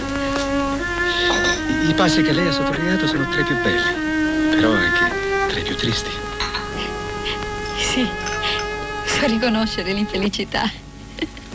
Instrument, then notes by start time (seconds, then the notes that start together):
cello
0.00 C#4
0.78 F4
1.56 D#4
2.35 C#4
2.76 D#4
3.17 F4
3.94 D#4
4.71 F4
5.10 G4
5.50 G#4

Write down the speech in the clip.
I, passi che lei ha sottolineato sono tra i più belli, però anche tra i più tristi. Sì, so riconoscere l'infelicità.